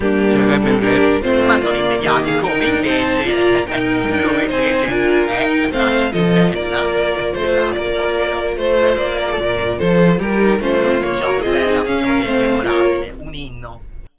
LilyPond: <<
  \new Staff \with { instrumentName = "violin" } { \time 4/4 \tempo 4 = 147 g'4. a'8 ais'4 c''4 | d''4 dis''8 f''8 g''4 a''4 | ais''4 g''2 gis''4~ | gis''4 g''4 f''4 dis''4 |
d''2 c''4 d''4~ | d''4 c''4 d''2 | c''4 ais'4 c''4 cis''4 | dis''4 f''2 cis''4 | }
  \new Staff \with { instrumentName = "violin" } { \time 4/4 d'2 g'4 f'4~ | f'4 g'8 gis'8 ais'4 c''4 | d''4 ais'2 c''4 | ais'2 c''4 a'4 |
ais'2 c''4 ais'4~ | ais'4 c''4. ais'16 a'16 ais'4 | a'4 g'4 f'4. ais'8 | gis'4. ais'8 c''4 ais'4 | }
  \new Staff \with { instrumentName = "viola" } { \time 4/4 ais4. c'8 d'4 c'4 | ais2 dis'2 | f'4 dis'2. | f'4 dis'4 c'4 f'4~ |
f'1~ | f'1~ | f'4. dis'8 cis'8 c'8 ais8 fis'8 | f'8 dis'8 cis'4 c'4 f'4 | }
  \new Staff \with { instrumentName = "cello" } { \time 4/4 g2. a4 | ais4 dis4 dis'8 d'8 c'4 | ais4 dis'4 d'4 c'4 | d'4 dis'4 a4 f4 |
ais2 a4 ais4~ | ais4 a4 ais4 ais,4 | f4 g4 a4 ais4 | c'4 cis'4 a4 ais4 | }
>>